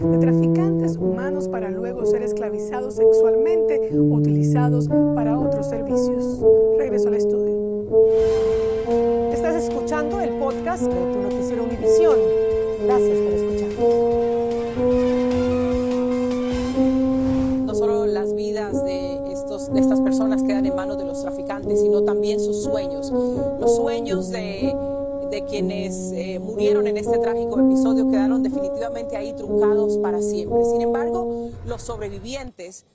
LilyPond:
\new Staff \with { instrumentName = "tuba" } { \time 4/4 \tempo 4 = 61 e4 fis4 gis4 a4 | d4 d'8 cis'8 b8 a8 gis4 | a4 ais2 b4 | a4 gis4 ais4 b4~ |
b4 c'4 gis4 cis'4 | c'4 cis'4 gis4 cis'8 b16 cis'16 | ais8 fis8 cis'4 fis4 gis8 ais8 | c'4 cis'4 gis4 ais4 | }